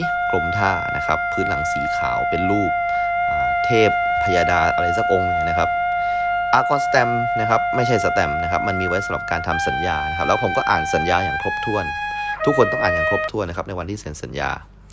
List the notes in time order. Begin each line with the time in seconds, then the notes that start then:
0.00 F5
9.50 G5
11.40 G#5
12.39 D#5